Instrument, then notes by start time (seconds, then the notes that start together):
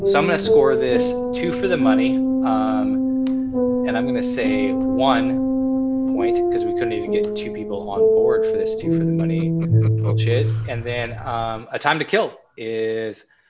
tuba
0.00 G3
0.45 A3
0.91 B3
1.78 C4
3.53 B3
4.42 C4
6.17 F4
7.05 G#3
7.94 A3
8.82 E3
9.69 A2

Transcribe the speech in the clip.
So I'm going to score this 2 for the money. Um and I'm going to say 1 point because we couldn't even get two people on board for this 2 for the money bullshit. And then um a time to kill is